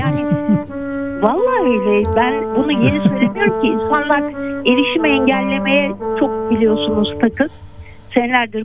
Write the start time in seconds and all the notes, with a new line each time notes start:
0.00 D4
0.67 C#4
1.35 B3
2.01 A3
2.70 G3
3.34 A3
3.99 D4
4.31 C#4
4.63 B3
4.97 A3
5.29 G3
5.99 A3
6.63 D3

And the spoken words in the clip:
Yani vallahi öyle. Ben bunu yeni söylemiyorum ki insanlar erişimi engellemeye çok biliyorsunuz takık. Senelerdir